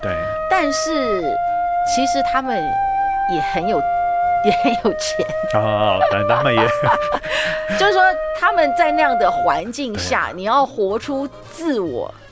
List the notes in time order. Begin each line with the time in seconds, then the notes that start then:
0.00 D#5
1.21 F5
2.41 G5
3.61 F5
4.81 D#5
5.97 D5
7.20 D#5
8.42 F5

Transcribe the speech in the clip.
对。但是其实他们也很有，也很有钱 哦。但他们也，就是说他们在那样的环境下，你要活出自我